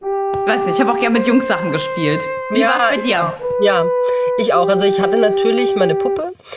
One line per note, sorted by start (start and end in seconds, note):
0.01 1.13 G4
1.13 3.39 C5
3.40 4.51 B4
4.51 6.21 G4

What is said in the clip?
weiß nicht, ich habe auch gerne mit Jungs Sachen gespielt. Wie ja, war es bei ich dir? Auch. Ja, ich auch. Also ich hatte natürlich meine Puppe